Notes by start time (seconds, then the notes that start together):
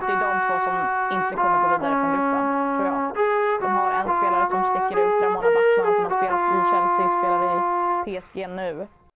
0.00 F#4
1.36 F4
1.80 C#4
3.15 G#4
3.60 F#4
4.07 F4
4.50 F#4
4.93 G#4
5.41 A#4
5.84 G#4
6.09 F#4
6.30 F4